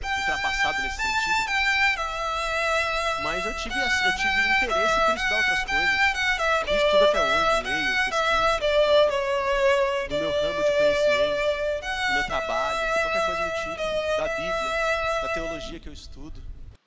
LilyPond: \new Staff \with { instrumentName = "violin" } { \time 4/4 \tempo 4 = 122 g''2 a''4 g''4 | e''2.~ e''8 fis''8~ | fis''8 g''4 e''4 fis''4 g''8~ | g''8 fis''8 e''8 d''4 e''4 fis''8~ |
fis''8 e''4 d''4 cis''4.~ | cis''8 d''2.~ d''8 | fis''4 e''2. | dis''4 e''2. | }